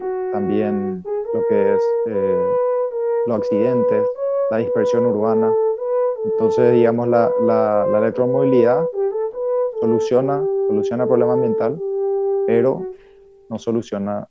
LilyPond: \new Staff \with { instrumentName = "horn" } { \time 4/4 \tempo 4 = 148 fis'2~ fis'8 gis'8 ais'4~ | ais'4~ ais'16 b'2 ais'8.~ | ais'16 b'2 cis''4 b'8.~ | b'8. a'4. b'4 a'8.~ |
a'4~ a'16 b'4.~ b'16 c''4 | b'2 g'8 a'8 b'4 | a'4 g'2 a'4~ | a'4 g'2~ g'8 fis'8 | }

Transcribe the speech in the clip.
también lo que es eh, los accidentes, la dispersión urbana. Entonces, digamos, la, la, la electromovilidad soluciona, soluciona el problema ambiental, pero no soluciona